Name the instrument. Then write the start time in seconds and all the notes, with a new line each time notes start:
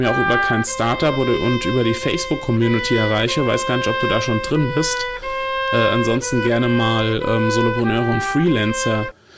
oboe
0.02 G4
0.66 C5
2.60 B4
3.26 C5
4.53 B4
5.22 C5
6.20 B4
6.50 C5
7.19 B4
7.83 G4
8.46 C5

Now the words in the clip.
ja auch über kein Startup oder und über die Facebook-Community erreiche. Weiß gar nicht, ob du da schon drin bist. Äh, ansonsten gerne mal ähm, Solopreneure und Freelancer